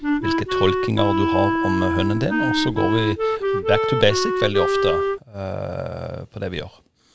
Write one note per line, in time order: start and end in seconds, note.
0.00 0.20 D4
0.20 0.42 E4
0.45 0.90 F#4
0.94 2.26 E4
2.26 2.71 D#4
2.72 3.16 E4
3.16 3.38 A4
3.40 3.62 G4
3.62 4.06 A4
4.06 4.51 F#4
4.51 5.18 G4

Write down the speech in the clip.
hvilke tolkinger du har om hunden din. Og så går vi back to basic veldig ofte. Eh, på det vi gjør.